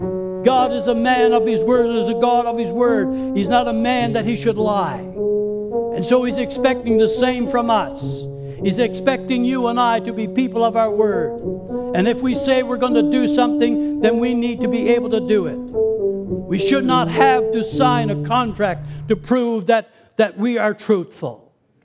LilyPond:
\new Staff \with { instrumentName = "tuba" } { \time 4/4 \tempo 4 = 105 fis4 cis'4 a4 ais4~ | ais4 c'4 cis'4 cis4 | fis4 gis4 ais4 cis'8 b8 | a8 b8 cis'4 cis4 fis4~ |
fis2. gis8 ais8 | fis8 b4 cis'4 d'4.~ | d'8 ais4 b2 a8 | g8 fis8 g8 e8 a4 d4 | }